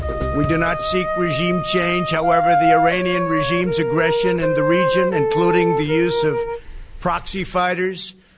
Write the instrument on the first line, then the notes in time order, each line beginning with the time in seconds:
flute
0.00 D#5
2.21 F5
2.90 C#5
3.65 A#4
4.40 C5
5.11 A4
5.87 A#4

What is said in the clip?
We do not seek regime change. However, the Iranian regime's aggression in the region, including the use of proxy fighters